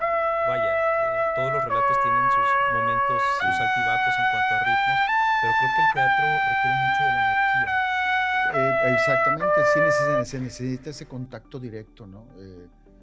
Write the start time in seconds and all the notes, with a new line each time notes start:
0.00 E5
1.69 C#5
3.39 F#5
4.65 G5
5.08 A5
5.95 G5
7.66 F#5
8.53 E5
9.40 D5